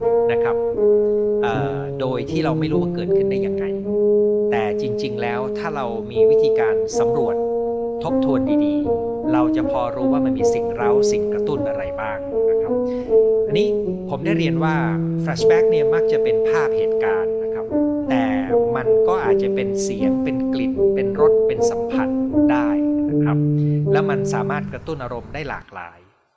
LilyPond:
\new Staff \with { instrumentName = "tuba" } { \time 4/4 \tempo 4 = 78 ais4 gis4 cis4 dis8 f8 | g4 gis2. | a4 ais4. c'8 d'8 ais8 | dis'8 cis'8 c'8 ais8 gis4 cis'4 |
a8 b8 a8 gis8 fis8 e4. | a2. d'8 c'8 | ais8 a8 g4 c'4 g8 a8 | ais8 c'8 d'4 d4 g4 | }